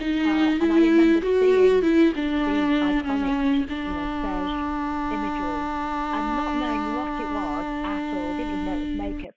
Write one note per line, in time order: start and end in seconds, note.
0.00 0.59 D#4
0.59 1.21 E4
1.21 1.82 F#4
1.82 2.13 E4
2.15 3.03 D4
3.03 3.65 C#4
3.69 9.24 D4